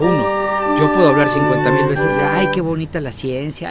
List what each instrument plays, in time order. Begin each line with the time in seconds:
0.00 tuba G3, viola G4, saxophone D5, trumpet A#5
0.60 tuba D4, trumpet A5
1.28 tuba D3, viola F#4
1.61 saxophone C5
1.94 tuba G3, viola D4, saxophone B4, trumpet G5